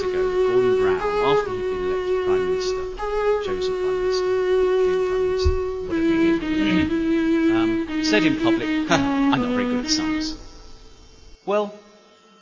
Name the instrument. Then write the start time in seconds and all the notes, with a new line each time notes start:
viola
0.00 F#4
0.99 G#4
1.46 F#4
2.98 G#4
3.44 F#4
5.90 E4
6.41 D#4
6.89 E4
7.88 D#4
8.39 E4
8.61 D#4
8.87 C#4
9.35 B3
9.83 D#4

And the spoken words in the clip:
ago that Gordon Brown, after he'd been elected Prime Minister, chosen Prime Minister, became Prime Minister, whatever he did, um, said in public, I'm not very good at sums. Well,